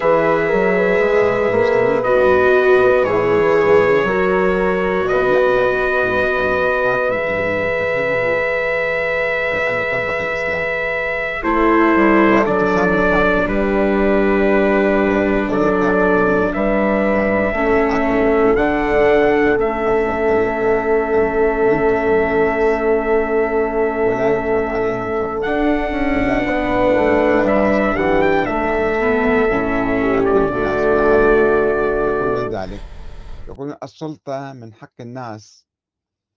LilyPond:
<<
  \new Staff \with { instrumentName = "trumpet" } { \time 4/4 \tempo 4 = 59 e''2 dis''4 cis''4~ | cis''4 dis''2 e''4~ | e''2.~ e''16 c''8.~ | c''16 d''4 b'2 d''8.~ |
d''16 e''2 fis''4 e''8.~ | e''1~ | e''4 fis''2 e''8 fis''16 g''16 | e''4.~ e''16 d''2~ d''16 | }
  \new Staff \with { instrumentName = "horn" } { \time 4/4 b'8 ais'16 b'2.~ b'16 | ais'4 b'2.~ | b'2.~ b'16 a'8.~ | a'4~ a'16 g'2 a'8.~ |
a'16 b'4 a'2~ a'8.~ | a'1~ | a'2 b'4. g'8 | a'4. g'8 fis'2 | }
  \new Staff \with { instrumentName = "viola" } { \time 4/4 gis'2 fis'4 gis'4 | fis'2. gis'4~ | gis'2.~ gis'16 e'8.~ | e'16 d'2.~ d'8.~ |
d'4~ d'16 cis'4 d'4 cis'8.~ | cis'1~ | cis'4 d'2.~ | d'8 b8 cis'4 a2 | }
  \new Staff \with { instrumentName = "bassoon" } { \time 4/4 e8 fis8 gis8 ais8 b4 e4 | fis4 b2 e4~ | e2.~ e16 a8 g16~ | g16 fis4 g2 fis8.~ |
fis16 g4 a4 d4 a8.~ | a1~ | a4 d'8 cis'8 b8 a8 g8 e8 | a4 a,4 d2 | }
>>